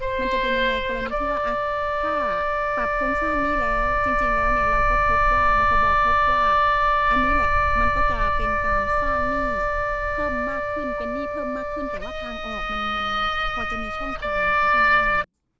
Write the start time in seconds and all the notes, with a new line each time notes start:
0.00 C5
1.10 D5
12.00 D#5
14.21 D5